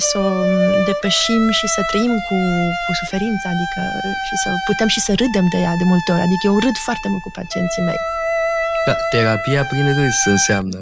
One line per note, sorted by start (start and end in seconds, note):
0.00 1.02 D5
1.02 2.05 E5
2.06 3.10 F5
3.10 5.17 G5
5.18 7.50 A5
7.50 9.56 E5
9.56 10.60 G5